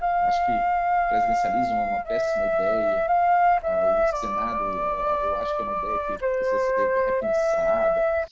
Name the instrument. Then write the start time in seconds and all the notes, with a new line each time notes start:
flute
0.00 F5
2.05 E5
3.08 F5
3.62 E5
4.11 D5
6.21 C5
7.21 E5